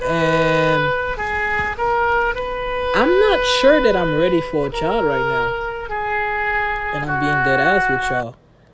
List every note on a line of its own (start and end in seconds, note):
0.00 1.17 B4
1.17 1.76 G#4
1.78 2.35 A#4
2.35 4.70 B4
4.72 5.89 A#4
5.89 7.06 G#4
7.06 8.23 F#4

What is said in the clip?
And I'm not sure that I'm ready for a child right now. And I'm being dead ass with y'all.